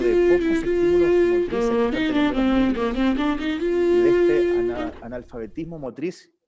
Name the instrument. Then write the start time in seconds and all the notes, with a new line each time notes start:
viola
0.00 F4
0.42 E4
0.64 F4
1.51 A#3
1.93 D#4
2.12 D4
2.32 C4
2.76 A#3
2.95 C4
3.17 D4
3.39 D#4
3.59 F4
4.76 D#4